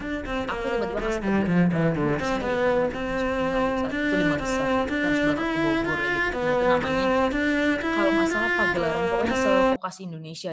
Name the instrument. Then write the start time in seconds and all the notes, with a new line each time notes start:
cello
0.00 D4
0.25 C4
0.48 A#3
1.00 A3
1.22 G3
1.46 F3
1.72 E3
1.95 D3
2.19 C4
2.40 B3
2.94 C4
3.90 D4
4.39 C4
4.88 D4
5.36 E4
5.85 F4
6.32 B3
6.83 C4
7.31 D4
7.81 E4
8.30 F4
8.76 A#3
9.29 C4